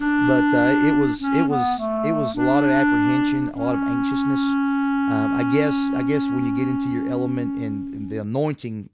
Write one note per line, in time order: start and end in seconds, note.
0.00 1.18 D4
1.19 1.48 C#4
1.48 1.77 B3
1.77 2.34 A3
2.34 3.52 D4
3.54 8.24 C#4